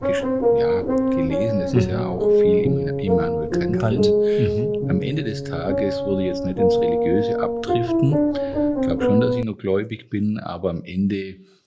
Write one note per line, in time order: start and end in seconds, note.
0.02 0.22 C#4
0.22 0.41 C4
0.41 0.85 A#3
0.87 1.30 C4
1.30 1.73 C#4
1.74 2.18 F#3
2.19 2.63 G#3
2.64 3.07 C#3
3.07 3.50 A#3
3.51 3.71 F3
3.71 3.93 F#3
3.96 4.81 G#3
4.81 5.68 C#3
5.68 6.55 C#4
6.57 7.67 A#3
7.68 7.86 F4
7.86 8.08 E4
8.11 8.32 D4
8.32 8.54 C#4
8.54 8.75 D4
8.75 8.97 C4
9.00 9.43 B3